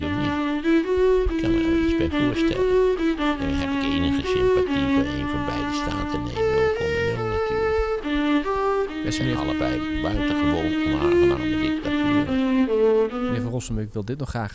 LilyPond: \new Staff \with { instrumentName = "viola" } { \time 4/4 \tempo 4 = 142 d'4. e'8 fis'4 e'4~ | e'4 d'8 e'8 fis'4 e'8 d'8 | cis'2 fis'4 cis'4 | d'2. a'4 |
ais'4 a'2 d'4 | g'4 dis'2. | d'4 dis'4 f'4 dis'4 | d'4 c'4 a4 b4 | }